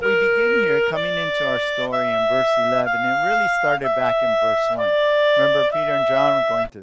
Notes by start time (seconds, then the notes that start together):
0.01 A#4
0.94 D5
1.91 E5
2.84 F5
3.83 E5
4.77 D5
5.71 E5